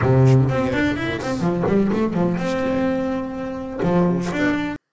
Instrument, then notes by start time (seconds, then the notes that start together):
double bass
0.01 C3
0.49 C4
0.73 D4
0.96 E4
1.21 C4
1.40 F3
1.66 G3
1.92 A3
2.13 F3
2.37 C4
3.82 F3
4.32 D4